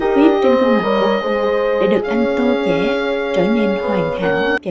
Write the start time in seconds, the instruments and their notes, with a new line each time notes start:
0.00 bassoon D#4, horn G4 A#4, oboe D#5
0.20 bassoon D4
0.41 bassoon C4, horn C5
0.62 horn G#4
0.81 bassoon G3, horn A#4 C#5
1.21 bassoon G#3, horn G#4 C5
2.03 bassoon C#4, horn C#5, oboe F5
3.80 bassoon B3
4.19 bassoon A#3, horn C#4, oboe F#5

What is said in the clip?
khuyết trên gương mặt của cô đã được anh tô vẽ trở nên hoàn hảo và